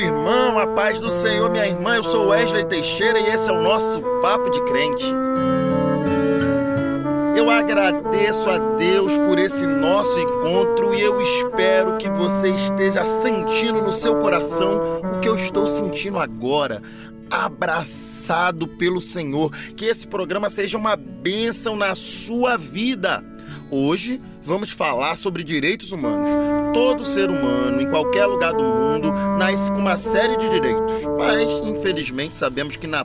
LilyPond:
\new Staff \with { instrumentName = "bassoon" } { \time 4/4 \tempo 4 = 60 a4 f4 e4 a4 | b4 c'4 cis'4 d'4 | a4 d'8 cis'8 b8 ais8 b8 a8 | g4 a4 d8 e8 fis8 d8 |
a1~ | a1~ | a2 d'4 cis'4 | b8 a8 g4 a4 d4 | }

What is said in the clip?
irmão, a paz do Senhor, minha irmã. Eu sou Wesley Teixeira e esse é o nosso Papo de Crente. Eu agradeço a Deus por esse nosso encontro e eu espero que você esteja sentindo no seu coração o que eu estou sentindo agora. Abraçado pelo Senhor, que esse programa seja uma bênção na sua vida. Hoje vamos falar sobre direitos humanos Todo ser humano, em qualquer lugar do mundo, nasce com uma série de direitos, mas infelizmente sabemos que na